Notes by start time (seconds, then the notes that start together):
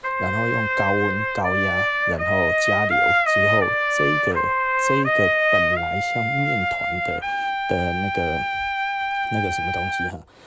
0.03 C5
1.43 D5
2.18 D#5
2.90 F5
3.26 D#5
3.61 D5
4.35 C5
5.04 D#5
5.76 F5
7.21 G5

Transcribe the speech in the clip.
然后用高温高压，然后加流之后，这个。这一个本来像面团的的那个那个什么东西哈，